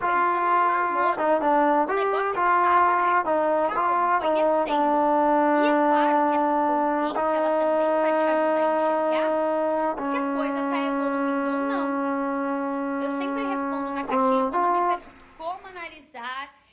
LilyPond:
\new Staff \with { instrumentName = "trombone" } { \time 4/4 \tempo 4 = 128 f'2~ f'8 dis'8 d'4 | g'4 f'2 dis'4 | f'4 dis'4 d'2~ | d'2.~ d'16 dis'8.~ |
dis'1~ | dis'4~ dis'16 cis'2~ cis'8.~ | cis'1~ | cis'2 c'4 f'4 | }